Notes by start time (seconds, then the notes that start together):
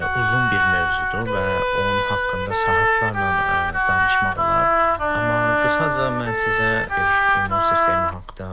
0.00 F#4
1.25 B4
2.49 A4
3.13 G4
3.72 F#4
4.36 E4
4.98 D4
6.25 A4
6.89 G4
7.49 E4